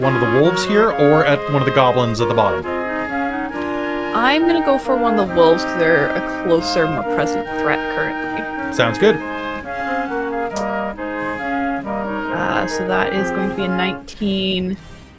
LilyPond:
<<
  \new Staff \with { instrumentName = "flute" } { \time 4/4 \tempo 4 = 137 cis''4. dis''8 f''4 dis''4~ | dis''4 cis''4 dis''4 f''8 fis''8 | gis''2 g''4 f''4 | dis''2. f''4~ |
f''4 g''2. | gis''2 f''4 fis''8 f''8 | dis''4 c''4 f''4 dis''8 cis''8 | c''4 ais'4 gis'2 | }
  \new Staff \with { instrumentName = "oboe" } { \time 4/4 gis'4 ais'8 c''8 cis''4 c''4~ | c''4 ais'4 gis'2 | ais'2.~ ais'8 gis'8 | g'2. c''4 |
ais'1 | gis'4 c''4 gis'4 fis'8 gis'8 | ais'4 gis'2 ais'4~ | ais'8 gis'4 g'4. f'4 | }
  \new Staff \with { instrumentName = "clarinet" } { \time 4/4 f'4 fis'4 gis'2~ | gis'4 f'8 fis'8 f'8 dis'8 cis'8 dis'8 | f'2 dis'4 d'4 | dis'1 |
d'4 dis'2.~ | dis'2 cis'2 | ais4 dis'4 cis'4 ais8 dis'8~ | dis'4.~ dis'16 cis'16 c'4 cis'4 | }
  \new Staff \with { instrumentName = "bassoon" } { \time 4/4 cis'4 fis4 cis4 gis4~ | gis4 ais4 c'4 cis'4 | d'2 dis'4 ais4 | c'2. gis4 |
ais4 dis2 dis'8 cis'8 | c'8 ais8 gis4 cis'8 c'8 ais4 | g4 gis4 cis'4 g4 | gis4 dis4 f4 cis4 | }
>>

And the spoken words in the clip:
one of the wolves here, or at one of the goblins at the bottom. I'm gonna go for one of the wolves because they're a closer, more present threat currently. Sounds good. Uh, so that is going to be a 19